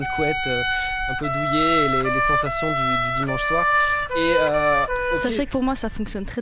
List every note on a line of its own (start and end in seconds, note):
0.00 1.22 F#5
1.22 2.04 E5
2.04 2.44 D5
2.45 3.26 E5
3.27 4.08 D5
4.09 4.50 B4
4.53 4.88 D5
4.88 5.28 B4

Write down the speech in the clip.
de couette euh, un peu douillé et les, les sensations du, du dimanche soir. Et euh, ok, Sachez que pour moi, ça fonctionne très